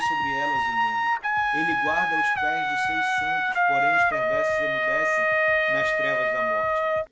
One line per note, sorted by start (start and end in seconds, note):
0.00 1.18 A#5
1.22 2.36 G#5
2.36 3.53 F#5
3.55 4.11 F5
4.11 7.05 D#5